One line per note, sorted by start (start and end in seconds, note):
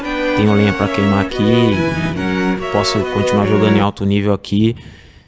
0.00 0.46 B3
0.00 0.44 D4
0.00 0.43 B4
0.00 0.45 G5
0.45 1.29 A#3
0.45 1.30 C#4
0.45 1.30 C#5
0.45 0.86 F#5
0.86 1.29 E5
1.29 1.72 B3
1.29 1.73 F#4
1.29 2.15 B4
1.29 1.71 D#5
1.71 2.15 E3
1.71 1.93 E4
1.71 2.13 G#5
1.93 2.13 D#4
2.13 2.57 F#3
2.13 2.55 C#4
2.13 2.58 A#4
2.13 2.58 F#5
2.57 3.00 A#3
2.57 3.64 F#4
2.57 3.00 C#5
2.57 3.04 E5
3.00 3.42 B3
3.00 3.42 B4
3.00 3.42 D#5
3.42 3.84 F#3
3.42 3.84 A#4
3.42 3.84 C#5
3.64 3.84 E4